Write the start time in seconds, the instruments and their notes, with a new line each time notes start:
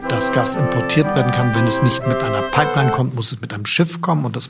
0.00 bassoon E3, clarinet C4, oboe G4, flute C5
0.52 bassoon F3, oboe A4, flute D5
1.00 bassoon G3, clarinet B3, oboe G4
1.50 bassoon C3, clarinet E4, flute C5
2.00 bassoon C4, clarinet G4, oboe C5, flute E5
2.51 bassoon B3, clarinet A4, flute F#5
2.77 bassoon A3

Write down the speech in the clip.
das Gas importiert werden kann. Wenn es nicht mit einer Pipeline kommt, muss es mit einem Schiff kommen und das